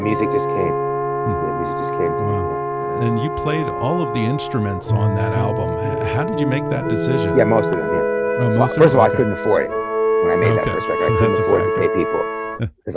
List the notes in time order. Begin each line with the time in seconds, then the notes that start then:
0.00 C#3 F4 G#4 C#5
4.85 A2 E4 A4
5.33 B2
5.83 C#3
6.31 D3
6.80 E3 G#4 B4
7.76 G#3 B4
9.69 A3 A4 C#5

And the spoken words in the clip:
music just came. Hmm. Yeah, music just came to Wow. me. Yeah. And you played all of the instruments on that album. How did you make that decision? Yeah, most of them. Yeah. Oh, Well, most first of them? all, I couldn't afford it when I made Okay, that first record. so I couldn't afford to pay people because